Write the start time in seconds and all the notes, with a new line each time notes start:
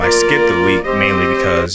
0.00 A#3 F4 A#4 D5
0.82 C4 G4 C5 D#5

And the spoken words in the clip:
I skipped the week mainly because